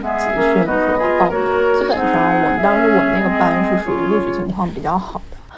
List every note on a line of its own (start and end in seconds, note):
0.00 0.33 G#3
0.00 0.32 B3
0.00 0.66 G#4
0.00 0.66 E5
0.32 0.65 A#3
0.32 0.64 C#4
0.65 1.29 B3
0.65 0.98 D#4
0.65 0.98 F#4
0.65 1.29 D#5
0.98 1.30 F4
0.98 1.28 G#4
1.28 1.93 A#3
1.28 1.94 F#4
1.28 1.90 A#4
1.28 1.94 C#5
1.90 2.58 C4
1.90 2.59 D#4
1.90 4.45 G#4
1.90 2.57 F#5
2.57 3.19 C#4
2.57 3.20 C#4
2.57 3.19 E5
3.19 3.84 G#3
3.19 3.83 C4
3.19 3.83 D#5
3.84 4.49 C#3
3.84 4.48 F4
3.84 4.48 C#5